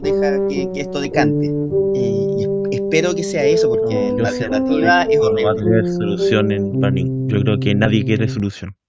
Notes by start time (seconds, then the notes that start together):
0.02 G3
0.55 F#3
1.14 D3
1.70 G3
3.39 A3
3.90 B3
4.49 C4
5.04 A3
5.63 F3
6.17 G3
6.71 C3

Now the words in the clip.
deja que, que esto decante. Eh, y es- espero que sea eso porque No, la alternativa es esto no va a horrible. tener solución en planning. Yo creo que nadie quiere solución.